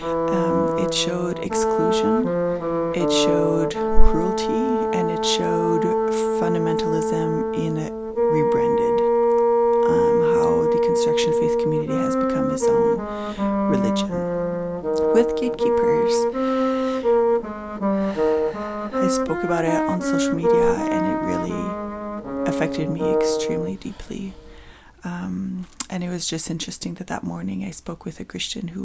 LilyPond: \new Staff \with { instrumentName = "bassoon" } { \time 4/4 \tempo 4 = 81 e2 a4 f8 e8 | d4 a2.~ | a2. ais4~ | ais1 |
c'4 ais8 gis8 g4 f4 | dis4 ais4 c'4 ais8 gis8 | g8 dis8 gis8 c'8 f'8 dis'8 cis'8 ais8 | dis'4 gis4 cis4 dis4 | }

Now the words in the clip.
Um, it showed exclusion, it showed cruelty, and it showed fundamentalism in a rebranded. Um, how the construction faith community has become its own religion with gatekeepers. I spoke about it on social media and it really affected me extremely deeply. Um, and it was just interesting that that morning I spoke with a Christian who